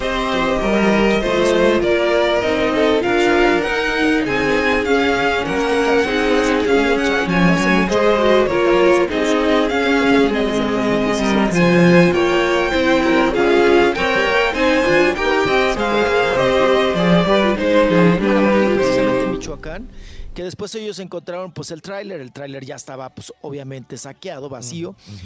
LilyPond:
<<
  \new Staff \with { instrumentName = "violin" } { \time 4/4 \tempo 4 = 99 dis''2. d''4 | dis''4 f''4 fis''4 gis''4 | f''4 fis''2 f''8 fis''8 | gis''4 dis''4 cis''4 dis''4 |
f''4 dis''2 gis''4 | g''2 f''4 g''4 | gis''4 g''4 f''4 dis''4 | d''4 c''4 b'4 c''4 | }
  \new Staff \with { instrumentName = "violin" } { \time 4/4 c''4 ais'4 c''4 ais'4~ | ais'8 a'8 ais'2 gis'4~ | gis'4 ais'4 gis'2 | cis''4 c''4 ais'4 gis'4~ |
gis'2~ gis'8 ais'8 c''4 | cis''4 c''8 ais'8 gis'4 cis''4 | c''4 ais'8 dis''8 c''2~ | c''8 b'8 c''8 gis'8 g'2 | }
  \new Staff \with { instrumentName = "viola" } { \time 4/4 g'2 f'2 | dis'4 f'4 dis'2 | cis'2 dis'4 cis'4~ | cis'4 gis'8 fis'8 f'4 dis'4 |
cis'4 c'2 f'4~ | f'4 e'4 f'4 ais'4 | dis'8 f'8 g'4 gis'4 g'4 | gis'8 g'16 f'16 dis'4 d'8 dis'16 f'16 dis'4 | }
  \new Staff \with { instrumentName = "cello" } { \time 4/4 c'4 g4 a4 ais4 | c'4 d'4 dis'4 c'4 | cis'4 ais4 c'4 cis'4 | f8 fis8 gis4 ais4 c'4 |
cis'4 gis4. g8 f4 | ais4 c'4 cis'4 c'8 ais8 | c'8 d'8 dis'8 c'8 gis8 ais8 c'4 | f8 g8 gis8 f8 g4 c4 | }
>>